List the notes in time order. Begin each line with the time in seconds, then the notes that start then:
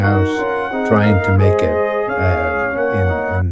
0.00 D#4 F#4 A#4 F#5
0.36 C#4 F4
0.70 C4 D#4 G#4
1.03 A#3 A#4 F5
1.37 G#3 G#4 C5 D#5
2.06 C#4 C#5 F5
2.72 A#3 C#4 F#5
3.08 D#4